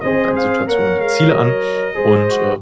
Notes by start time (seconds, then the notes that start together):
0.00 C4 G#4 C5 D#5
0.35 F5
0.66 A#3 A#4 C#5 F#5
0.98 G#3 F5
1.30 F#3 D#5
1.93 G#3 G#4 C5
2.29 F#4